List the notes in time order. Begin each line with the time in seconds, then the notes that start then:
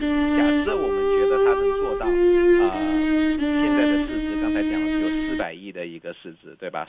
0.00 D4
0.66 G4
2.02 F4
2.73 D#4
3.38 D4
4.08 D#4